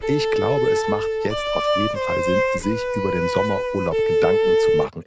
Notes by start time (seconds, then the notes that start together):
0.01 A4
1.30 D5
1.94 C5
2.62 B4
3.90 A4